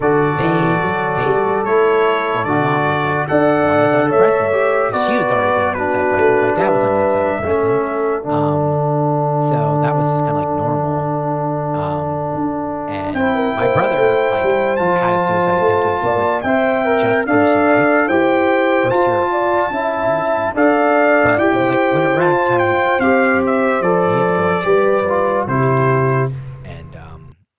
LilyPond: <<
  \new Staff \with { instrumentName = "trumpet" } { \time 4/4 \tempo 4 = 73 d''2 cis''4 d''4 | fis''4 e''4 d''4 b'4 | e''2 fis''2~ | fis''1 |
g''2 a''2 | g''4 f''4 g''4 a''4~ | a''4 f''4 g''4 a''8 g''8 | f''8 e''8 d''2 c''4 | }
  \new Staff \with { instrumentName = "horn" } { \time 4/4 a'1 | d''4 cis''4 b'4 fis'4 | b'4 a'2.~ | a'1 |
c''16 ais'16 c''2. d''8 | e''4 d''4 c''4. d''8 | e''4 d''4~ d''16 c''4.~ c''16~ | c''2 b'4 g'4 | }
  \new Staff \with { instrumentName = "trombone" } { \time 4/4 fis'2 e'4 fis'4 | a'4. g'8 fis'4 d'4~ | d'4 cis'4 d'2~ | d'1 |
e'2 f'2 | c''8 ais'8 a'4 g'4 f'4 | e'4 a'4 g'4 f'4 | g'4 a'4 g'8 f'8 e'4 | }
  \new Staff \with { instrumentName = "tuba" } { \time 4/4 d8 e8 fis8 g8 a4 d4 | d'4 a4 b4. a8 | g4 a4 d2~ | d2. d'4 |
c'8 ais8 a8 g8 f4 a8 ais8 | c'4 d'4 e'4 f'4 | cis'4 d'4 e'4 f'4 | c'4 f4 g4 c4 | }
>>